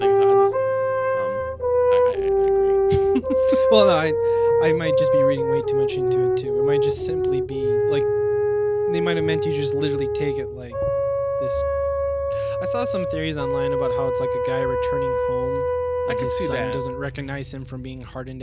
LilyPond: \new Staff \with { instrumentName = "horn" } { \time 4/4 \tempo 4 = 112 g'4 c''2 b'4 | g'2 c''4. ais'8~ | ais'4 c''4 ais'8 gis'8 fis'4 | gis'4 fis'4 gis'2~ |
gis'1 | cis''1~ | cis''4 b'2.~ | b'1 | }